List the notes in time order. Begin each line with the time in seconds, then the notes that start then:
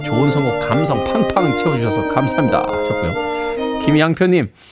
0.00 D4 A4 F5
0.26 C4
0.44 A#3 D5
0.68 G4
0.90 C4 C5 D#5
1.34 D4 F4 A#4 F5
1.79 D#4 G5
2.01 D4
2.24 C4 C5
2.45 A#3
2.67 G#3 F5
3.11 A#3 D4 A#4
3.55 C4 D#4 D#5
3.80 A4